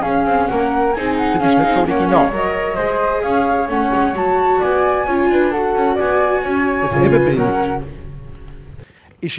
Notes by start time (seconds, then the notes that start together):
0.00 C#4 G#4 F5
0.25 C4
0.47 A#3 A#4 F#5
0.92 C4 D#4 G#4 G#5
1.17 F#5
1.39 C#4 F5
1.62 C4 D#4
1.84 A#3 C#4 C#5 F#5
2.07 G#3 F5
2.31 F#3 A#4 D#5
2.75 G#3 G#4 C5
3.22 C#4 C#5 F5
3.68 A3 C#4 F#5
3.93 G#3
4.14 F#3 F#4 A5
4.59 B3 D5 G#5
5.06 C#4 F4 C#5
5.29 D4 B4
5.51 F#4 A4 F#5
5.75 C#4
5.94 B3 D5 G#5
6.42 C#4 C#5
6.90 C#3 F4
7.11 B4
7.34 F#3 C#4 A#4 F#5